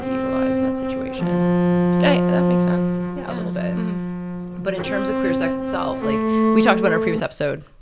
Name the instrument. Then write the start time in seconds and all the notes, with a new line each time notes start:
double bass
0.00 C4
1.19 F3
4.82 C4
6.01 A3